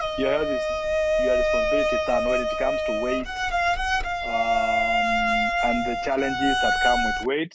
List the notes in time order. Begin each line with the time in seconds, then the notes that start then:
0.00 D#5
3.25 F#5
3.51 F5
3.76 F#5
4.03 F5
6.18 F#5